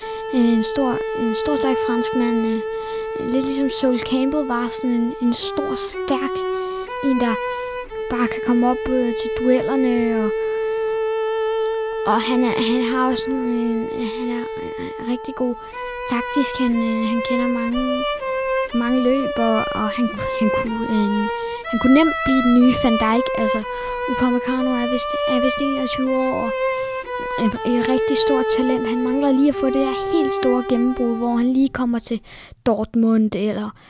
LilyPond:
\new Staff \with { instrumentName = "violin" } { \time 4/4 \tempo 4 = 61 a'1~ | a'4. g'8 fis'4 b'4 | a'1~ | a'1 |
b'4 c''4 d''8 c''8 d''4~ | d''8 c''8 ais'4 e''4 d''8 c''8 | b'4 d''4. c''4 b'8 | a'2 g'2 | }